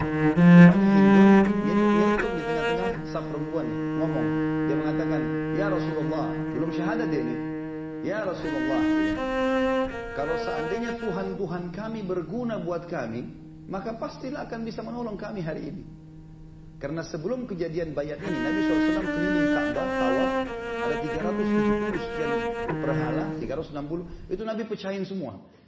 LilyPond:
\new Staff \with { instrumentName = "cello" } { \time 4/4 \tempo 4 = 82 dis8 f8 g4 gis4 ais4 | dis1~ | dis2.~ dis8 dis'8~ | dis'8 c'4 ais2 dis8~ |
dis1~ | dis1~ | dis4 dis'4 d'4 c'4 | ais4 gis4 ais4 dis4 | }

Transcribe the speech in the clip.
Rupanya Hindun nyeletuk di tengah-tengah sab perempuan nih, ngomong. Dia mengatakan, ya Rasulullah, belum syahadat dia nih. Ya Rasulullah, gitu. Kalau seandainya Tuhan-Tuhan kami berguna buat kami, maka pastilah akan bisa menolong kami hari ini. Karena sebelum kejadian bayat ini, Nabi SAW keliling Ka'bah, tawaf, ada 370 sekian perhala, 360, itu Nabi pecahin semua.